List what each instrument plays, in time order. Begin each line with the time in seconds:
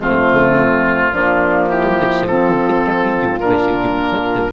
0.00 bassoon F2, saxophone A3, horn C4, oboe F4
1.12 bassoon F3, saxophone A#3, horn D4
1.68 horn E4, oboe G4
2.24 saxophone C4, horn F4, oboe A4
3.39 bassoon A#2, saxophone D4, oboe A#4